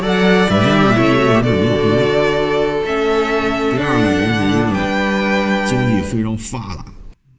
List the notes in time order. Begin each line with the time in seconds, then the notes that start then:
0.00 F#3 A4 D5 F#5
0.49 G3 B4 E5
0.75 G4
0.94 A3 E4 C#5
1.18 F#4
1.33 G4
1.41 D3 F#4 A4 D5
2.83 A3 C#4 E5
3.75 D4 F#5
4.26 D3
4.69 G3 B4 G5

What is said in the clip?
首先呢，义乌人这儿没有病例啊。第二呢，人是一个经济非常发达